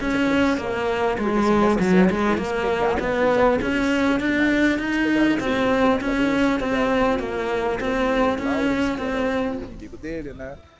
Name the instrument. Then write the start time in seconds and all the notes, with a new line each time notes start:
cello
0.00 C#4
0.57 A#3
1.18 G#3
1.79 F#3
2.09 G#3
2.37 A#3
2.99 B3
3.61 C#4
4.19 D4
4.78 D#4
5.39 C4
6.00 C#4
6.59 C4
7.18 A#3
7.80 C4
8.38 C#4
8.97 C4